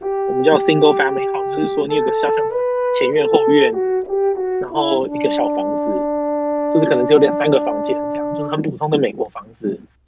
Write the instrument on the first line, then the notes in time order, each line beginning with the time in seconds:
horn
0.01 G4
1.88 A4
2.50 B4
3.15 A4
3.73 F#4
4.07 G4
4.35 F#4
4.70 E4
5.01 D4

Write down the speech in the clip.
我们叫 single family house，就是说你有个小小的前院后院，然后一个小房子，就是可能只有两三个房间这样，就是很普通的美国房子，